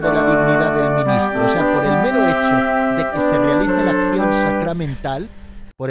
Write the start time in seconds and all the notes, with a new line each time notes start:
0.00 D3 A3 F#4 D5
1.03 G3 B3 G4
1.31 A3 C4
1.54 B3 D4
1.83 G3 B3
2.08 C4 E5
3.12 B3 D4 D5
3.65 F#3 A4 C5
4.16 G3 G4 B4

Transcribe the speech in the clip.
de la dignidad del ministro, o sea, por el mero hecho de que se realice la acción sacramental, por